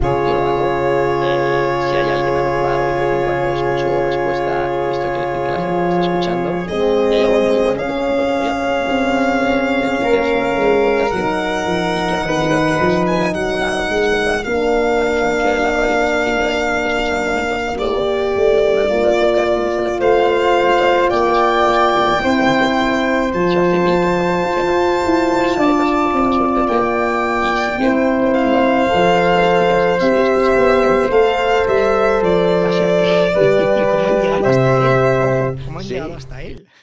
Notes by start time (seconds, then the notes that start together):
0.00 C#3 F4 G#4 C#5
5.54 F3
6.67 G#3 C4 D#5
7.75 C#4 F5
8.87 C4
10.01 A#3 A#4
10.55 G#3
11.10 F#3 D#4 F#5
11.65 F3
12.21 D#3 B4
12.79 F3
13.06 G#5
13.31 F#3 A#4 F#5
13.88 G#3
14.44 A#3 D4 F5
17.78 G4 D5
18.35 A3
18.89 A#3 F4
19.99 A3 C5 F5
21.09 A#3 D5 G5
22.19 C4 E4 C5
23.33 F3 F4 A5
24.43 F4
25.04 E4
25.56 D4 D5
26.12 C4
26.66 A#3 G5
27.77 C4 E4 C5
28.33 F5
28.88 F3 A4
29.99 C4 G4 E5
30.56 B3
31.09 A3 A4 F5
31.67 G3 E5
32.21 F3 D5
33.33 G3 G4 B4
34.42 C3 C5 E5